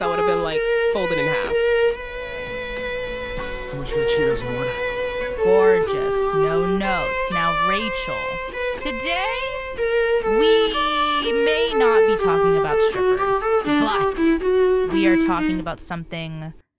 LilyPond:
\new Staff \with { instrumentName = "viola" } { \time 4/4 \tempo 4 = 123 gis'4 ais'4 b'4 ais'4 | b'1 | ais'4 b'2 a'4 | g'2 c''4 d''4 |
c''4. b'8 c''2 | ais'4 a'4 d''4 ais'4 | a'4 g'4 a'8 fis'8 g'8 a'8 | d'8 g'8 e'8 fis'4 e'4 dis'8 | }